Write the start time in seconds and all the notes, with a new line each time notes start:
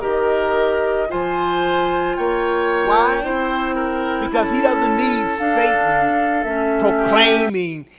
0.00 D#3 G4 A#4 D#5
1.08 F3 F4 C5 G#5
2.15 A#3 C#5 G5
3.23 C4 E4 C5
3.75 A#4
4.31 C#4 A4 A5
5.38 D4 F5
6.43 A3 C#4 E5
6.97 G4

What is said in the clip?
up. Why? Because he doesn't need Satan proclaiming